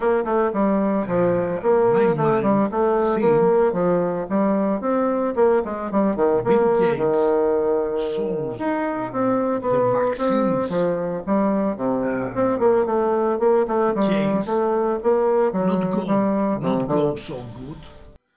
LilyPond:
\new Staff \with { instrumentName = "bassoon" } { \time 4/4 \tempo 4 = 112 ais8 a8 g4 f4 ais4 | a8 g8 a4 ais4 f4 | g4 c'4 ais8 gis8 g8 dis8 | ais4 dis2. |
dis'4 c'4 b4 c'4 | f4 g4 c4 c'8 ais8 | a4 ais8 a8 g4 a4 | ais4 fis4 g4 c8 d8 | }